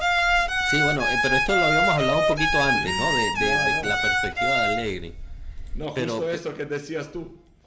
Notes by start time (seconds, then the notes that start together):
0.00 F5
0.48 F#5
0.99 G#5
1.48 F5
1.97 D#5
2.37 G#5
2.86 A#5
3.35 G#5
3.82 F#5
4.36 F5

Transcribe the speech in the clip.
Sí, bueno, eh, pero esto lo habíamos hablado un poquito antes, ¿no? De, la perspectiva de Allegri. No, justo eso que decías tú.